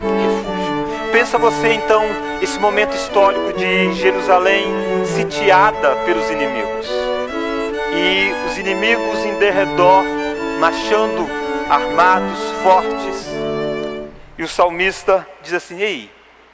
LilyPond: <<
  \new Staff \with { instrumentName = "violin" } { \time 4/4 \tempo 4 = 136 a'4 d''4 e''4 fis''4~ | fis''8 e''8 fis''4. e''8 d''4 | cis''4 b'4 cis''2 | fis''4 e''2~ e''8 d''8~ |
d''8 e''4 fis''4 gis''4 a''8~ | a''4. fis''4. g''8 a''8~ | a''4. fis''2 e''8~ | e''2 d''2 | }
  \new Staff \with { instrumentName = "horn" } { \time 4/4 e'4 a'2.~ | a'2 cis''4 fis'8 gis'8 | ais'4 fis'8 gis'8 a'2 | d''4 cis''2~ cis''8 b'8~ |
b'8 a'2 b'4 cis''8~ | cis''4. a'2~ a'8~ | a'8 cis''4 a'4 b'4. | a'8. b'16 a'8 g'8 fis'2 | }
  \new Staff \with { instrumentName = "saxophone" } { \time 4/4 cis'4 d'4. cis'8 d'4~ | d'2 cis'4 d'8 e'8 | fis'8 e'8 d'4 e'4 fis'8 g'8 | a'2.~ a'8 fis'8~ |
fis'8 e'4 d'2 e'8~ | e'4. d'2 e'8~ | e'4. d'2~ d'8~ | d'4 cis'4 a2 | }
  \new Staff \with { instrumentName = "cello" } { \time 4/4 g4 fis8 d8 a4 d4 | d'4. cis'8 b8 ais8 b4 | fis4 b4 a8 g8 fis8 e8 | d4 a2~ a8 b8~ |
b8 cis'4 d'4 b4 a8~ | a4. d4 d'4 cis'8~ | cis'8 a4 d'8 cis'8 b8 a8 g8 | a2 d2 | }
>>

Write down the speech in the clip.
refúgio. Pensa você então esse momento histórico de Jerusalém sitiada pelos inimigos. E os inimigos em derredor marchando armados, fortes. E o salmista diz assim: "Ei,